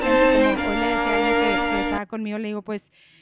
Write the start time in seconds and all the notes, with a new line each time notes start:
0.00 C4 D#4 C5 A5
0.42 G5
0.54 A#3 D4 A#4 F5